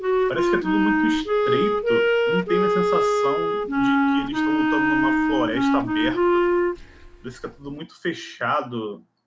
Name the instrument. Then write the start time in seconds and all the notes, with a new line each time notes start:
clarinet
0.00 F#4
0.33 F4
0.61 D#4
1.24 G#4
1.83 A#4
2.46 G#4
3.67 C#4
4.31 D#4
5.52 C#4
5.83 D#4
6.13 F4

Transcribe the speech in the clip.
parece que é tudo muito estreito. Eu não tenho a sensação de que eles estão lutando numa floresta aberta. Parece que é tudo muito fechado.